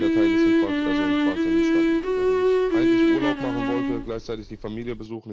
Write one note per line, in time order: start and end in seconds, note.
0.00 0.67 E4
0.67 1.35 D4
1.35 2.02 E4
2.03 2.70 F#4
2.70 3.20 E4
3.20 3.35 D4
3.35 4.02 C#4